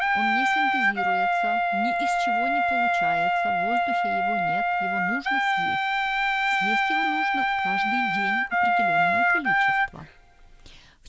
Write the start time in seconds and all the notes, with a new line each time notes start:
0.00 G5
0.96 F5
5.24 G5
8.50 F5
9.44 G5